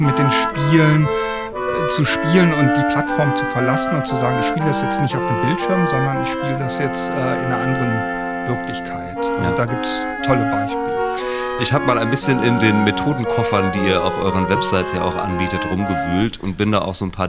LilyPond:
<<
  \new Staff \with { instrumentName = "flute" } { \time 4/4 \tempo 4 = 118 a'4 e''2 d''4 | e''4 f''4 g''4 e''4 | f''4 g''4 a''4 g''4~ | g''8 f''2.~ f''8~ |
f''2. fis''4 | f''4 fis''4 gis''2 | fis''2 f''8 fis''8 gis''4 | ais''4 gis''2 f''4 | }
  \new Staff \with { instrumentName = "oboe" } { \time 4/4 e'4 b'4 c''4 b'4 | a'2 g'2 | c''4 ais'4 a'4 d''4 | c''4 a'2.~ |
a'2 ais'4 gis'4~ | gis'4 ais'4 dis''4 cis''8 gis'8 | ais'2 cis''4. b'8 | ais'4 c''8 ais'8 c''4 gis'4 | }
  \new Staff \with { instrumentName = "clarinet" } { \time 4/4 c'4 e'4 a'4 fis'4 | e'4 d'2 c'4~ | c'8 d'8 e'4 f'2 | e'4 c'2.~ |
c'2 cis'4 dis'4 | cis'4. fis'4. f'4 | cis'2 ais'4 gis'4~ | gis'8 fis'4. f'8 dis'8 cis'4 | }
  \new Staff \with { instrumentName = "bassoon" } { \time 4/4 a4 gis4 a4 b4 | cis'4 d'4 b4 c'4 | a4 g4 f4 ais4 | c'4 f2.~ |
f2 ais4 c'4 | cis'4 ais4 b4 cis'4 | fis2 ais4 f4 | fis4 gis2 cis4 | }
>>